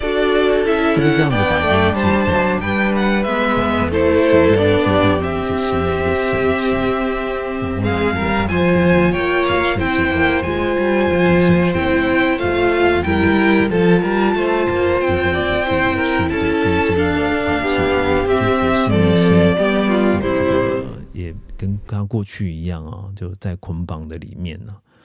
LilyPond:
<<
  \new Staff \with { instrumentName = "violin" } { \time 4/4 \tempo 4 = 92 d''4 e''8 fis''8 g''4 a''4 | g''8 fis''8 e''4 c''4 d''4 | e''1 | f''4 gis''4 g''8 f''8 g''4 |
gis''2 g''4 f''4 | g''4 a''2 g''4~ | g''4 a''4 f''2 | e''4 d''2 c''4 | }
  \new Staff \with { instrumentName = "violin" } { \time 4/4 a'2 d''4 c''4 | b'2 a'4. g'8~ | g'1 | gis'8 ais'8 c''4 cis''4 c''4~ |
c''1 | ais'4 a'8 ais'8 c''4. d''8 | c''8 ais'8 a'2 g'4~ | g'4 a'4 g'8 f'8 e'4 | }
  \new Staff \with { instrumentName = "viola" } { \time 4/4 fis'4 e'4 d'2~ | d'4 b4 e'4 d'4 | c'1~ | c'4 f'2 e'4 |
f'2 e'4 f'4 | e'4 f'2. | e'2 d'2 | c'2 b4 g4 | }
  \new Staff \with { instrumentName = "cello" } { \time 4/4 d'4 cis'4 b8 a8 g8 fis8 | g4 gis4 a4 b4 | c'1 | gis8 g8 f4 ais4 c'8 ais8 |
gis8 g8 f4 c'4 a4 | g4 f8 g8 a8 ais8 c'4~ | c'4 cis'4 d'4 b4 | c'4 f4 g4 c4 | }
>>